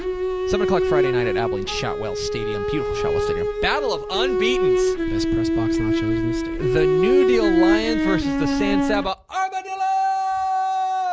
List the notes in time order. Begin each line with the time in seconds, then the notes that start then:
0.00 F#4
1.67 G#4
4.13 F#4
4.97 E4
6.59 F#4
7.40 E4
7.82 D#4
8.21 C#4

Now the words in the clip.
Seven o'clock Friday night at Abilene Shotwell Stadium. Beautiful Shotwell Stadium. Battle of unbeaten's. Best press box nachos in the state. The New Deal Lions versus the San Saba Armadillos.